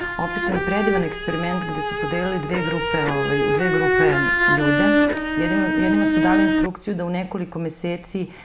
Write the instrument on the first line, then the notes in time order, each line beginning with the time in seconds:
cello
0.00 F4
0.55 G4
1.01 G#4
2.56 A#4
3.09 G#4
3.59 F#4
4.12 F4
4.59 D4
5.12 D#4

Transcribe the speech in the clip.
opisan predivan eksperiment gde su podelili dve grupe, ovaj, u dve grupe ljude. Jednima, jednima su dali instrukciju da u nekoliko meseci